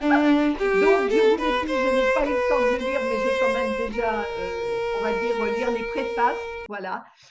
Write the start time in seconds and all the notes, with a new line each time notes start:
0.01 D4
0.58 G4
1.09 A4
1.38 B4
1.67 C5
2.25 B4
2.78 C5
3.92 A#4